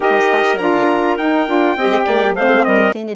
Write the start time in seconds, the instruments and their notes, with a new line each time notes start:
0.00 bassoon D#4, saxophone G4, clarinet A#4, trumpet D#5
0.57 bassoon D4, saxophone F4, trumpet A#5
1.17 bassoon D#4, saxophone D#4, trumpet G5
1.47 bassoon D4, saxophone F4
1.76 bassoon C4, saxophone G4, clarinet D#5
2.04 bassoon A#3, clarinet D5
2.34 bassoon A3, saxophone C4, clarinet C5, trumpet F5
2.64 bassoon G3, clarinet A#4, trumpet D#5